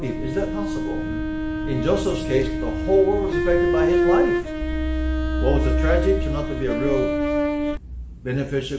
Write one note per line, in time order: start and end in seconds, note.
0.00 3.32 D#4
3.32 4.43 F4
4.44 6.66 D#4
6.66 7.77 D4